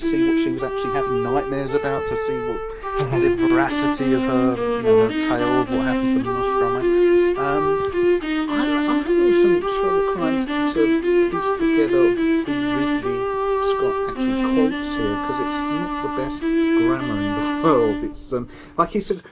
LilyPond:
\new Staff \with { instrumentName = "viola" } { \time 4/4 \tempo 4 = 106 e'4 g'2 a'4~ | a'4 g'8 f'8 e'8 d'8 c'4 | ais8 a8 dis'8 d'8 c'4 g'4 | f'4 g'4 f'8 dis'8 d'4 |
f'4 g'4 c'8 d'8 e'8 f'8 | g'8 e'8 f'8 e'8 d'4 g'4~ | g'4 c'4 d'2~ | d'4 e'4 d'2 | }